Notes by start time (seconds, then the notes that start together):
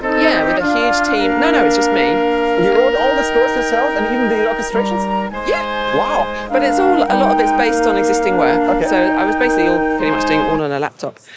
0.00 C4 D#4 A4 D#5
0.33 G4
0.59 D4 F4 F5
1.18 A#3 A#4
2.93 D#4 G5
4.70 G3 A#5
5.29 G#3 C5 G#5
6.48 D4 A#4 F5
7.06 G3 D#4 G5
7.34 G#3
7.65 A#3 F5
8.27 D4
8.83 D#4 G5
9.43 D#3
9.98 G#3 C5 G#5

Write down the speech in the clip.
yeah, with a huge team. No, no, it's just me. You wrote all the scores yourself and even the orchestrations? Yeah. Wow. But it's all a lot of it's based on existing work. Okay. So I was basically all pretty much doing it all on a laptop,